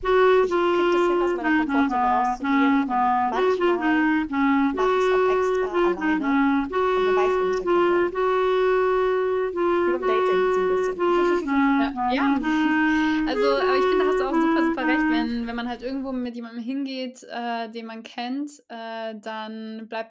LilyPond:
\new Staff \with { instrumentName = "clarinet" } { \time 4/4 \tempo 4 = 126 fis'4 f'2 dis'8 cis'8 | b4 cis'4 b4 fis'8 f'8 | dis'4 cis'4 fis'2 | f'8 dis'8 cis'4 fis'2 |
f'4 fis'2. | f'4 fis'2 f'4 | cis'4 b8 cis'8 dis'2 | gis'8 fis'4. e'4 dis'4 | }